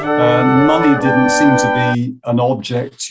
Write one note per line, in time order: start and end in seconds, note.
0.00 0.48 D4
0.00 0.99 A4
0.00 1.47 D5
0.00 1.00 F#5
0.53 0.98 C#4
0.98 1.95 B3
0.98 1.95 D4
0.98 1.95 G5
1.50 1.95 B4